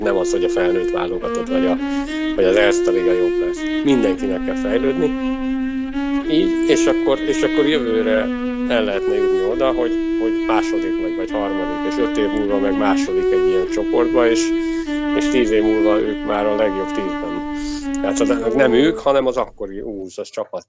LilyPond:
\new Staff \with { instrumentName = "viola" } { \time 4/4 \tempo 4 = 101 f'2 ais8 c'8 cis'8 dis'8 | f'2 dis'8 cis'8 c'4~ | c'2 cis'8 e'4. | dis'4 b2 fis'4 |
e'2. d'4~ | d'4 cis'4 fis'4 e'4~ | e'4 d'4 e'4 d'4~ | d'2 cis'4 a4 | }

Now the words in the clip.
Nem az, hogy a felnőtt válogatott, vagy a, hogy az Erste Liga jobb lesz. Mindenkinek kell fejlődni. Így, és akkor, és akkor jövőre el lehetne jutni oda, hogy, hogy második vagy, vagy harmadik, és öt év múlva meg második egy ilyen csoportba, és, és tíz év múlva ők már a legjobb tízben játszanak. Nem ők, hanem az akkori U20-as csapat.